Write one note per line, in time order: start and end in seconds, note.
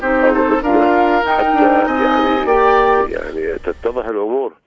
0.00 0.60 C4
0.00 0.63 D#4
0.00 0.31 G4
0.00 0.62 C5
0.34 0.62 A4
0.60 1.22 D4
0.60 1.22 F4
0.60 1.84 A#4
0.60 1.24 F5
1.22 2.44 D#4
1.22 1.53 D#4
1.22 1.85 G5
1.53 1.83 D4
1.85 2.44 C4
1.85 2.46 D#5
1.85 2.46 G#5
2.44 3.05 A#3
2.44 3.09 G4
2.44 3.07 D5
2.44 3.07 G5